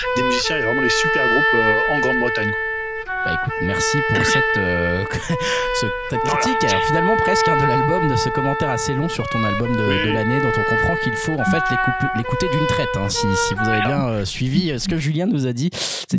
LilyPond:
\new Staff \with { instrumentName = "oboe" } { \time 4/4 \tempo 4 = 137 b'4 a'2.~ | a'2. fis'4 | a'1 | b'2 a'2~ |
a'1~ | a'4 cis''4 b'4 a'4~ | a'2 fis'2 | b'2 ais'4 fis'4 | }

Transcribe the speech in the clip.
musiciens. Il y vraiment des super groupes euh, en Grande-Bretagne. Bah écoute, merci pour cette, euh, cette critique, Alors, finalement presque hein, de l'album, de ce commentaire assez long sur ton album de, de l'année, dont on comprend qu'il faut en fait l'écouter d'une traite. Hein, si, si vous avez bien euh, suivi ce que Julien nous a dit, c'est